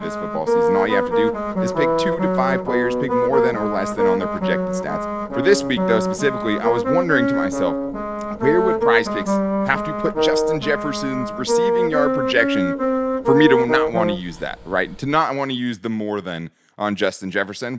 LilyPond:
\new Staff \with { instrumentName = "bassoon" } { \time 4/4 \tempo 4 = 136 gis4 ais4 b8 ais8 gis8 fis8 | e4 fis4 b,4 b8 ais8 | gis4 ais8 gis8 fis4 gis4 | cis4 fis4 gis4 ais8 c'8 |
cis'4 cis4 gis4 a4 | ais8 gis8 g4 gis4 dis4 | gis2 ais4 c'4 | cis'4 c'4 ais4 dis8 f8 | }